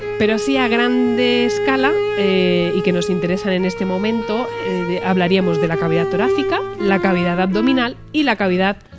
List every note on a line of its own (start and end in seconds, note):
0.00 3.57 G#4
3.57 5.36 A#4
5.39 5.71 G#4
5.71 6.77 G4
6.77 7.49 F4
7.51 7.87 E4